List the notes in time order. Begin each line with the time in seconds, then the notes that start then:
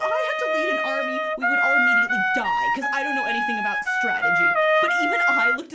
0.00 D#5
1.41 F5
2.08 F#5
2.43 A#5
2.80 G#5
3.85 F#5
4.21 F5
4.55 D#5
4.87 F5